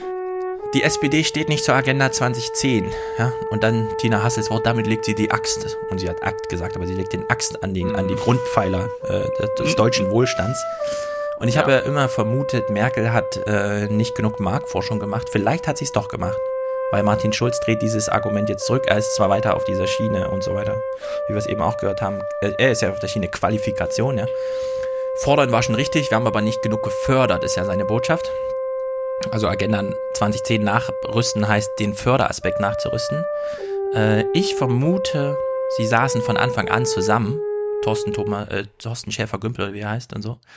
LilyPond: \new Staff \with { instrumentName = "horn" } { \time 4/4 \tempo 4 = 50 fis'8 gis'8 a'2.~ | a'2~ a'8 b'4 c''8~ | c''8 e''8 d''8 c''2 b'8~ | b'4. c''4 d''4 c''8~ |
c''4. d''2 c''8~ | c''1~ | c''2. d''4 | g'4 c''4 b'8 a'8 gis'4 | }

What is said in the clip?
die SPD steht nicht zur Agenda 2010. Ja? Und dann Tina Hassels Wort, damit legt sie die Axt, und sie hat Akt gesagt, aber sie legt den Axt an, den, an die Grundpfeiler äh, des, deutschen Wohlstands. Und ich Ja. habe ja immer vermutet, Merkel hat äh, nicht genug Marktforschung gemacht. Vielleicht hat sie es doch gemacht. Weil Martin Schulz dreht dieses Argument jetzt zurück. Er ist zwar weiter auf dieser Schiene und so weiter, wie wir es eben auch gehört haben. Er, er ist ja auf der Schiene Qualifikation, ja. Fordern war schon richtig, wir haben aber nicht genug gefördert, ist ja seine Botschaft. Also Agenda 2010 nachrüsten heißt, den Förderaspekt nachzurüsten. Äh, ich vermute, sie saßen von Anfang an zusammen. Thorsten, Thomas, äh, Thorsten Schäfer-Gümbel, oder wie er heißt und so.